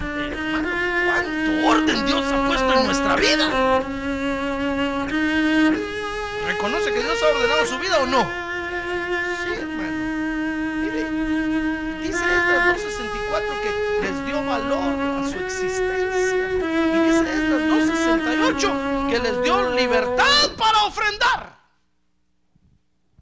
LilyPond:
\new Staff \with { instrumentName = "cello" } { \time 4/4 \tempo 4 = 94 d'8 dis'8 f'4 dis'4 cis'4 | c'8 cis'8 dis'8 c'8 cis'2 | dis'4 gis'2 ais'4 | f'2. dis'4~ |
dis'2. f'4 | gis'2 cis'2 | fis'2 e'4 dis'4 | e'8 dis'8 cis'4 b2 | }